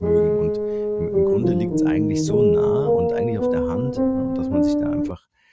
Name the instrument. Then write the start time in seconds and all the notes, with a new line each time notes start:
tuba
0.01 G#3
1.11 G3
1.42 F3
1.70 D#3
2.28 G#3
2.85 A#3
3.39 B3
3.96 C4
4.51 D4